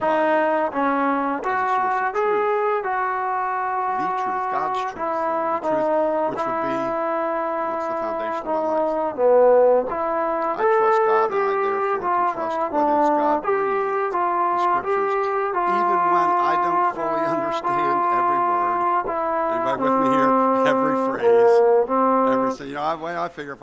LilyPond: \new Staff \with { instrumentName = "trombone" } { \time 4/4 \tempo 4 = 85 dis'4 cis'4 fis'4 gis'4 | fis'2. e'4 | dis'4 e'2. | dis'4 b4 e'4 a'4 |
g'4 f'8 e'8 d'4 g'4 | f'4 g'4 f'2 | e'4 f'2 e'4 | c'2 ais4 c'4 | }